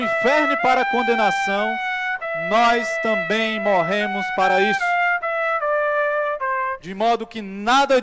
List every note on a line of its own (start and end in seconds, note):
0.00 0.59 E5
0.59 0.78 F5
0.78 1.58 G5
1.58 2.18 F#5
2.20 3.99 E5
3.99 4.39 F#5
4.40 4.80 G5
4.80 5.20 F5
5.21 5.60 E5
5.60 6.39 D5
6.39 6.79 C5